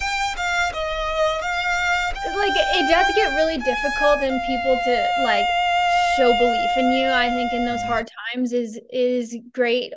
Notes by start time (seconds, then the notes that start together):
0.00 G5
0.36 F5
0.73 D#5
1.41 F5
2.14 G5
3.60 G#5
4.29 F5